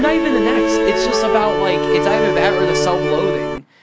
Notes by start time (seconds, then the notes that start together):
0.00 A3 E4 A4 C#5
0.89 F#4
1.10 G4
1.40 D3 F#4
1.47 D5